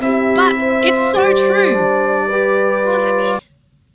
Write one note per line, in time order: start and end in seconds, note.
0.00 1.13 C4
0.00 0.85 E4
0.00 0.58 G4
0.00 1.15 E5
0.58 2.27 C5
0.86 1.14 F4
1.15 3.39 G3
1.15 1.71 G4
1.15 3.39 D5
1.72 2.29 D4
2.27 2.85 G4
2.27 3.39 B4
2.85 3.39 F4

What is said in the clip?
But it's so true. So let me